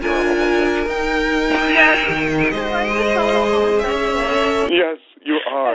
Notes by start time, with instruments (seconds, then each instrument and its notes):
0.00 cello D4, viola F4, violin A#4 G#5
0.86 cello D#4, viola D#4, violin G5
2.08 cello D#3
2.50 cello G#3, violin C5 D#5
2.96 viola G#4
3.79 cello C#4, violin C#5 E5
4.27 viola A4